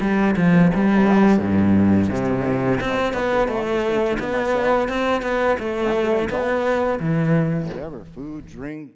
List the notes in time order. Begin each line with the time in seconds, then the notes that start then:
0.00 G3
0.36 F3
0.74 G3
1.39 G2
2.09 C3
2.80 C4
3.13 B3
3.48 A3
4.19 B3
4.88 C4
5.22 B3
5.59 A3
6.29 B3
6.99 E3